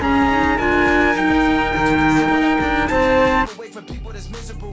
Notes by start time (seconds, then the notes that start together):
0.00 C#4 G#4 A#5
0.30 D#4
0.57 D4 F4 A#4 G#5
1.15 D#4 G5
1.76 D#3
2.28 D#4
2.60 D4
2.87 C4 C5 A5